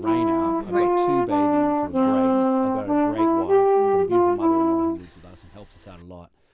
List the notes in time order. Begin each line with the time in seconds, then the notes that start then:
0.00 E4
0.67 F4
1.27 D4
1.90 C4
2.84 D4
3.14 E4
3.45 G4
4.07 F4
4.37 E4